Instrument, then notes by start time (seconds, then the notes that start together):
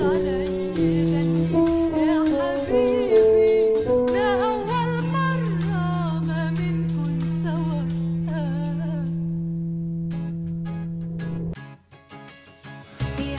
tuba
0.00 F#3
0.74 E3
1.52 E4
1.92 D#4
2.30 C#4
2.70 B3
3.08 A3
3.85 B3
4.61 E3